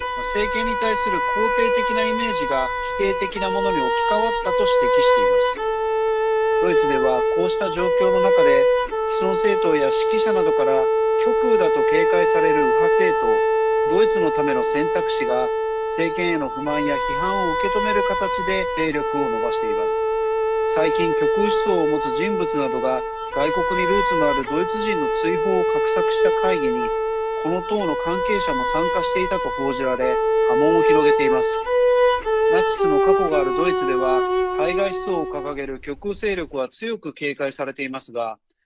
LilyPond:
\new Staff \with { instrumentName = "violin" } { \time 4/4 \tempo 4 = 54 b'2. ais'4 | b'4 a'2 b'4 | a'1~ | a'2. b'4~ |
b'4 a'2.~ | a'4 b'4 a'2~ | a'4 b'2 a'4~ | a'8 b'8 a'8 g'8 fis'2 | }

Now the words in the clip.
政権に対する肯定的なイメージが否定的なものに置き換わったと指摘しています。ドイツではこうした状況の中で、既存政党や指揮者などから極右だと警戒される右派政党、ドイツのための選択肢が政権への不満や批判を受け止める形で勢力を伸ばしています。最近極右思想を持つ人物などが外国にルーツのあるドイツ人の追放を画策した会議に、この党の関係者も参加していたと報じられ、波紋を広げています。ナチスの過去があるドイツでは、排外思想を掲げる極右勢力は強く警戒されていますが、